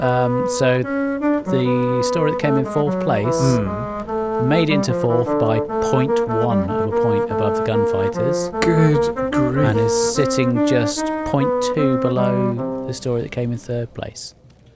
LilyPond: \new Staff \with { instrumentName = "bassoon" } { \time 4/4 \tempo 4 = 148 b2 cis'4 d'8 fis8 | b2 a8 gis8 fis4 | e4 gis4 a4. g8 | f8 e8 d4 a4 ais8 a8 |
g8 a8 ais4 a4 ais4 | f4 a4 ais8 c'8 d'8 c'8 | ais4 c'4 d'4 dis'4 | b4 c'4 g4 c4 | }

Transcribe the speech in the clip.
Um, so, the story that came in fourth place Mm. made it into fourth by 0.1 of a point above the gunfighters Good grief. and is sitting just 0.2 below the story that came in third place.